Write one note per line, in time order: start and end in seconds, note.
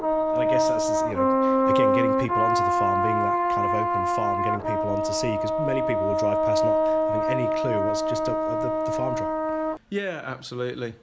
0.00 1.13 D#4
1.13 2.28 C4
2.28 4.59 F4
4.59 9.77 D#4